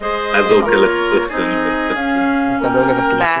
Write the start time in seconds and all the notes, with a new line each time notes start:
0.00 G#3 G#4 C5 D#5
0.63 A#3 F4 A#4 C#5
1.28 C4 D#4 G#4 D#5
1.93 C#4 F5
2.59 A#3 A#4 G5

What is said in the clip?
Ad hoc a la situación, inventaste una. Está loca la situación.